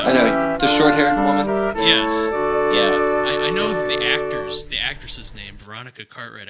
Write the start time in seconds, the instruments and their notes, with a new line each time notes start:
0.00 bassoon E3, clarinet C#4, oboe G4, flute E5
0.58 bassoon D3, clarinet D4, oboe F4, flute F5
1.14 bassoon G3, oboe A4
1.44 clarinet G4, oboe A#4, flute E5
1.73 bassoon A3, clarinet E4, oboe A4, flute C#5
2.30 bassoon D3, clarinet F#4, flute D5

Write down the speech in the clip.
I know the short haired woman. Yes. Yeah. Yeah, I, I know Not the really. actors, the actress's name, Veronica Cartwright.